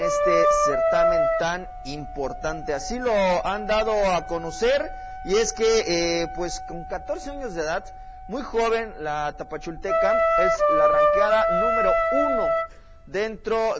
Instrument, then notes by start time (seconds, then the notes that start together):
flute
0.00 D5
0.71 E5
1.40 F#5
9.87 E5
10.58 D5
11.27 E5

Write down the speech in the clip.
este certamen tan importante. Así lo han dado a conocer y es que, pues con 14 años de edad, muy joven, la Tapachulteca es la ranqueada número uno dentro